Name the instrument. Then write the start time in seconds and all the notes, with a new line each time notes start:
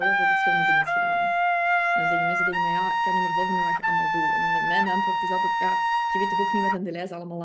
trumpet
0.00 G5
0.86 F5
2.52 A#5
3.82 A5
4.85 A#5